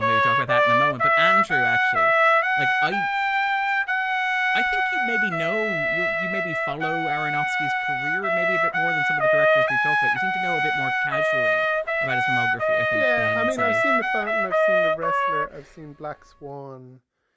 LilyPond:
\new Staff \with { instrumentName = "trumpet" } { \time 4/4 \tempo 4 = 124 cis''4 d''4 e''4 fis''4 | e''4 fis''4 g''2 | fis''2. e''4~ | e''2 fis''2~ |
fis''4 e''4 fis''4 dis''4 | gis''4 fis''2 dis''4~ | dis''8 e''8 fis''4 dis''2 | e''4 fis''8 e''8 dis''4 cis''4 | }